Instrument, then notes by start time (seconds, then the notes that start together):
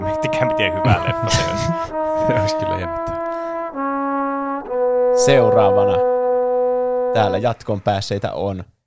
trombone
0.00 D#4
0.96 E4
1.88 D#4
2.80 E4
3.73 C#4
4.66 B3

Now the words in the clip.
Miettikää, miten hyvä leffa se olisi. Se olisi kyllä jännittävää. Seuraavana täällä jatkon päässeitä on